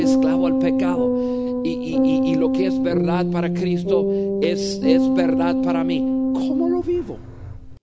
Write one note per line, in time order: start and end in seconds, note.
0.00 0.94 C4
0.94 1.90 B3
1.92 2.89 C4
2.91 3.84 F3
3.84 4.81 G3
4.81 6.75 C4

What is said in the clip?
esclavo al pecado. Y, y, y, lo que es verdad para Cristo es, es verdad para mí. ¿Cómo lo vivo?